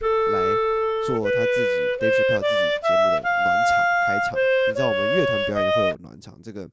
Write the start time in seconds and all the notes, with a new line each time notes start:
0.01 A4
1.22 B4
1.99 C5
2.41 D5
2.82 E5
3.22 F5
4.33 C5
4.75 C#5
5.53 D#5